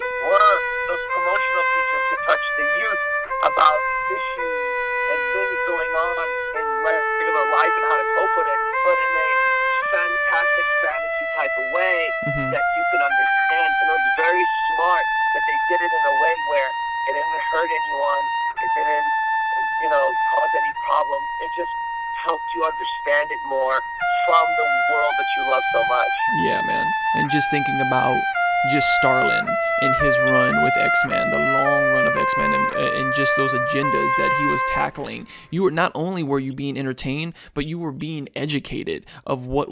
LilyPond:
\new Staff \with { instrumentName = "trumpet" } { \time 4/4 \tempo 4 = 55 b'4 c''4 d''4 c''4 | b'2 a'2 | c''4 d''4 e''4. f''8 | g''4 a''2 ais''4~ |
ais''4 a''2 ais''4~ | ais''2 f''4 g''4 | a''4 g''4 f''4 e''8 d''8 | f''8 e''8 d''8 c''8 d''4 c''4 | }